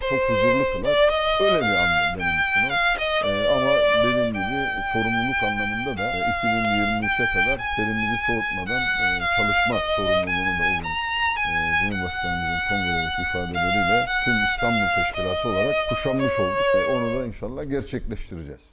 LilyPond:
\new Staff \with { instrumentName = "violin" } { \time 4/4 \tempo 4 = 111 c''4. d''8 dis''4 f''4 | g''4 f''8 dis''8 d''2 | g''2. f''4~ | f''4 g''4 gis''2 |
fis''4 f''4 dis''4 gis''4 | ais''4 gis''4 fis''2~ | fis''4 f''4 fis''4 f''4 | dis''2 cis''2 | }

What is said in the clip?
Çok huzurlu kılar. Öyle bir andı benim için o. Ee, ama dediğim gibi sorumluluk anlamında da e, 2023'e kadar terimizi soğutmadan e, çalışma sorumluluğunu da o gün e, Cumhurbaşkanımızın kongredeki ifadeleriyle tüm İstanbul Teşkilatı olarak kuşanmış olduk. E, Onu da inşallah gerçekleştireceğiz.